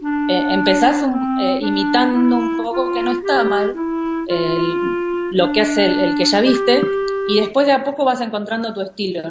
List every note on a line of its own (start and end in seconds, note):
0.00 1.07 D4
1.08 1.59 C4
1.59 2.12 D4
2.12 2.65 E4
2.70 3.21 F4
3.21 3.74 G4
3.74 4.27 E4
4.27 5.34 F4
5.37 6.43 D4
6.43 7.50 G4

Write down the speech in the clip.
eh, empezás un- eh, imitando un poco, que no está mal, el- lo que hace el, el que ya viste, y después de a poco vas encontrando tu estilo.